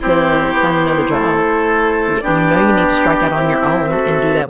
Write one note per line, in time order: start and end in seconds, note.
0.00 0.53 C4
0.00 2.21 E4
0.00 1.13 G4
0.00 2.19 C5
0.53 1.08 B3
1.09 2.21 A3
1.09 2.23 A4
2.19 3.34 B3
2.19 3.33 D4
2.19 3.90 G4
2.19 3.31 D5
3.31 4.42 C4
3.31 3.87 E4
3.31 4.42 E5
3.87 4.42 F#4
3.87 4.42 A4